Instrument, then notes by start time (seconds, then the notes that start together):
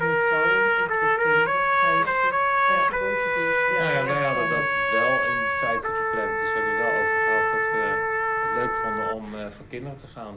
trumpet
0.00 A#4
0.89 A4
1.18 A#4
1.46 C#5
2.06 C5
2.31 C#5
2.91 B4
4.06 C#5
5.83 A4